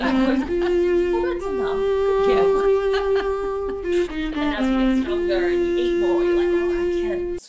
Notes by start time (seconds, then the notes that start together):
0.00 C4
0.48 F4
1.40 G4
3.83 F4
4.10 D#4
4.34 D4
4.56 C4
5.06 F4